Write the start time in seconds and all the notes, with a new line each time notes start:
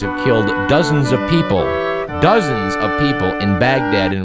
0.00 B3 D4 F#4 B4
0.77 A3
1.02 G3 B4 D5
1.29 F#3
1.54 E3 G4 C#5 E5
2.06 D3 A4 D5 F#5
2.56 D4
3.60 D4 A#4 G5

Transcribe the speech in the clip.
have killed dozens of people dozens of people in Baghdad in